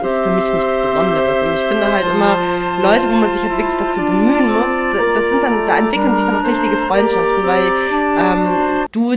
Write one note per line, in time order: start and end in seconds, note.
0.00 1.98 C4
0.00 1.97 G4
0.00 3.95 C5
0.00 2.00 E5
1.99 2.98 F3
1.99 5.92 F4
1.99 4.95 A5
2.98 3.47 F4
3.48 3.97 E4
3.96 4.46 D4
3.96 5.93 D5
4.46 4.95 C4
4.96 5.47 A#3
4.96 7.90 A#5
5.48 5.93 A3
5.92 6.42 G3
5.92 6.91 D4
5.92 6.42 A#4
6.42 6.91 A3
6.42 6.92 C5
6.91 7.41 A#3
6.91 8.36 G4
6.91 8.40 D5
7.41 7.89 C4
7.89 8.86 D4
7.89 8.86 A5
8.36 8.85 F#4
8.43 8.86 C5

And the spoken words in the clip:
ist für mich nichts Besonderes. Und ich finde halt immer Leute, wo man sich halt wirklich dafür bemühen muss, da- das sind dann, da entwickeln sich dann auch richtige Freundschaften, weil ähm, du